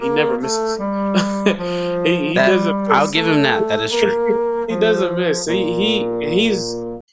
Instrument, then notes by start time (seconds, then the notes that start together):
bassoon
0.00 A#3
0.42 A3
0.78 G3
1.57 F3
2.34 G3
3.13 A3
3.90 A#3
4.68 F3
5.45 A#2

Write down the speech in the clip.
He never misses. he, he that, doesn't. Miss. I'll give him that. That is true he doesn't miss. He he and he's